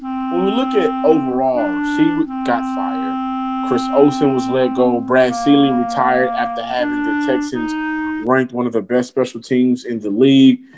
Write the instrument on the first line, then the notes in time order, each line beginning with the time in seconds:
clarinet
0.00 C4
1.53 D4
2.25 C4
5.27 A#3
6.77 D4
7.51 D#4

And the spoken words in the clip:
when we look at overall, she got fired. Chris Olsen was let go. Brad Seely retired after having the Texans ranked one of the best special teams in the league.